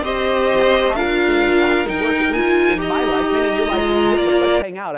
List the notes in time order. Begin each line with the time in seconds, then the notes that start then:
0.00 C4 G4 C5 D#5
0.93 D4 F4 A#4 F5
1.86 D#4 G5
2.33 F4 G#5
2.77 G4 D#5 A#5
3.70 G#3 F4
4.17 A#3 D5